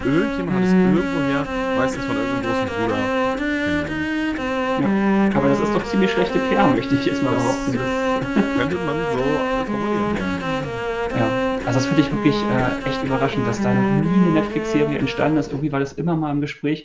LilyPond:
\new Staff \with { instrumentName = "cello" } { \time 4/4 \tempo 4 = 124 cis'4 fis4 cis'4 c'4 | cis'4 c'8 ais8 c'4 d'4 | dis'4 c'4 g4 gis4 | ais4 c'4 cis'2 |
c'4 cis'4 ais4 c'4 | gis4 cis'8 c'8 ais4 c'4 | cis'4 gis4 cis'8 c'8 ais8 gis8 | g4 gis4 a4 ais4 | }